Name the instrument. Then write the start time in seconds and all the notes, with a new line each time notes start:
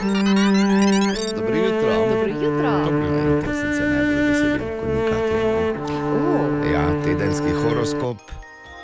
cello
0.00 G3
1.14 A3
2.28 D3
3.45 D4
4.59 A3
5.75 D3